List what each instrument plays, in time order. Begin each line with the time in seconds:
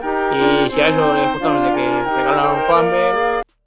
0.00 bassoon D#4, clarinet G4, oboe A#4, flute G5
0.36 bassoon D4, clarinet F4
0.68 bassoon C4, clarinet D#4, oboe C5, flute G#5
1.01 flute G5
1.39 bassoon D4, clarinet F4, flute F5
1.73 oboe A#4, flute G#5
2.04 bassoon D#4, clarinet G4, flute G5
2.40 clarinet A4, oboe C5
2.55 clarinet A#4
2.73 bassoon A#3, oboe D5, flute F5
3.12 clarinet G#4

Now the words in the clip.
Y si a eso le juntamos de que regalan un fumble,